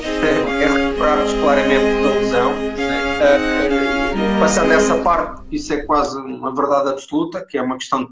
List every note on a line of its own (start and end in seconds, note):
0.00 0.49 C4
0.00 0.46 D#4
0.00 4.10 G#4
0.00 0.46 D#5
0.46 0.92 C#4
0.46 0.95 C#4
0.46 0.91 F5
0.95 2.77 G#3
0.95 2.76 C4
0.95 2.77 D#5
2.76 3.21 C#4
2.76 3.23 F5
3.21 3.67 C4
3.21 3.69 D#4
3.21 3.69 F#5
3.69 4.13 C#4
3.69 4.15 C#4
3.69 4.15 F5
4.10 4.58 G3
4.10 4.61 A#3
4.10 4.56 A#4
4.10 5.07 D#5
4.58 5.08 G#3
4.58 5.06 C4
4.58 5.04 G#4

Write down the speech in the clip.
Claro. É recuperar-te claramente da lesão. É. Uh, passando essa parte, isso é quase uma verdade absoluta, que é uma questão de